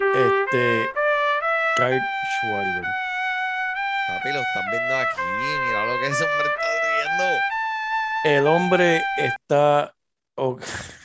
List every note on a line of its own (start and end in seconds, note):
0.00 0.46 G4
0.46 0.93 C5
0.95 1.41 D5
1.41 1.88 E5
1.90 2.82 G5
2.82 3.75 F#5
3.75 4.21 G5
4.21 4.67 F#5
4.67 5.13 E5
5.17 6.09 C5
6.09 6.56 D5
6.57 7.04 E5
7.04 7.50 G5
7.50 8.44 A5
8.45 9.36 G5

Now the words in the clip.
Este, Kyle Schwarber. Papi, lo estás viendo aquí. Mira lo que ese hombre está viendo. El hombre está,